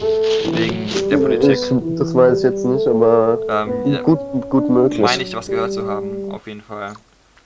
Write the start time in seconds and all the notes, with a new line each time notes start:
0.00 A3
0.43 E3
0.66 F#3
0.92 G3
1.15 A3
1.39 B3
1.81 E3
2.27 G3
2.72 A3
3.66 B3
4.11 C#4
4.55 D4
4.99 F#3
5.47 G3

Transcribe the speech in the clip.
Wegen der Politik. Ich, das weiß ich jetzt nicht, aber Ähm, gut, gut möglich. meine ich, was gehört zu haben, auf jeden Fall.